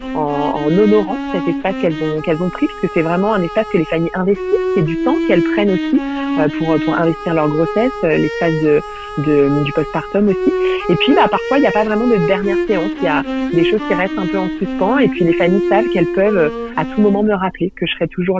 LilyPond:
\new Staff \with { instrumentName = "viola" } { \time 4/4 \tempo 4 = 111 c'8 cis'8 dis'4 cis'4 c'8 dis'8 | gis'1 | fis'4 e'4. dis'8 cis'4 | dis'4 gis'2 ais'4 |
gis'2. fis'4 | gis'4 ais'4 gis'4 f'8 dis'8 | cis'8 c'8 f'8 d'8 dis'4 c'4 | f'2 ais4 c'4 | }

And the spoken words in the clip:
en, en honorant cet espace qu'elles ont qu'elles ont pris, puisque c'est vraiment un espace que les familles investissent, c'est du temps qu'elles prennent aussi pour pour investir leur grossesse, l'espace de, de, du postpartum aussi. Et puis bah parfois il n'y a pas vraiment de dernière séance, il y a des choses qui restent un peu en suspens. Et puis les familles savent qu'elles peuvent euh, à tout moment me rappeler que je serai toujours